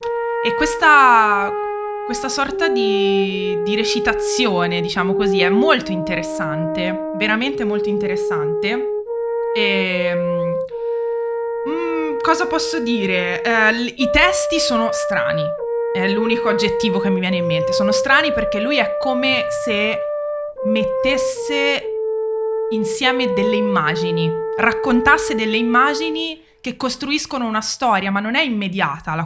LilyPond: \new Staff \with { instrumentName = "horn" } { \time 4/4 \tempo 4 = 73 ais'4 gis'2 g'4 | gis'2 g'4 dis'4~ | dis'4 gis'2 ais'4 | c''4 ais'2.~ |
ais'4 d''2 ais'4~ | ais'4 c''4 d''2~ | d''4 c''4 ais'8 a'4. | b'4 a'2. | }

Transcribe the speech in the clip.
E questa, questa sorta di, di, recitazione, diciamo così, è molto interessante, veramente molto interessante. E, ehm, mm, cosa posso dire? Eh, I testi sono strani, è l'unico aggettivo che mi viene in mente. Sono strani perché lui è come se mettesse insieme delle immagini, raccontasse delle immagini che costruiscono una storia, ma non è immediata la